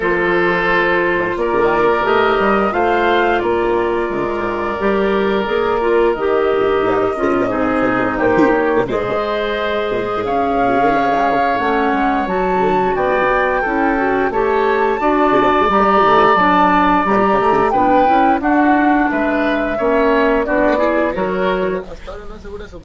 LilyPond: <<
  \new Staff \with { instrumentName = "flute" } { \time 4/4 \tempo 4 = 88 c''2 d''4 dis''4 | f''4 d''2.~ | d''4 dis''2. | c''8 cis''8 dis''2 f''4~ |
f''4 fis''4 a''4 g''4~ | g''4 a''2 ais''4 | a''4 ais''4 g''4 fis''4 | e''2 d''4 cis''4 | }
  \new Staff \with { instrumentName = "oboe" } { \time 4/4 a'2 ais'2 | c''4 ais'2.~ | ais'2. gis'4 | g'4 c''2 cis''4~ |
cis''2. d''4 | a'4 cis''4 d''2~ | d''2 b'4 fis'4 | b'4 cis''4 fis'8 gis'8 ais'4 | }
  \new Staff \with { instrumentName = "clarinet" } { \time 4/4 f'2. g'4 | f'2. g'4 | gis'8 f'8 g'4. f'8 dis'4~ | dis'4 gis'2.~ |
gis'4 cis'4 fis'2 | e'8 fis'8 g'4 fis'4 g'4 | d'4 g'4 d'8 e'8 d'4~ | d'4 cis'4 d'8 e'8 fis'4 | }
  \new Staff \with { instrumentName = "bassoon" } { \time 4/4 f2 ais4 a8 g8 | a4 ais4 gis4 g4 | ais4 dis4 dis'8 cis'8 c'4 | ais4 gis2 cis'4~ |
cis'4 a8 gis8 fis4 b4 | cis'4 a4 d'4 g8 a8 | fis4 g8 a8 b8 cis'8 d'4 | gis4 ais4 b4 fis4 | }
>>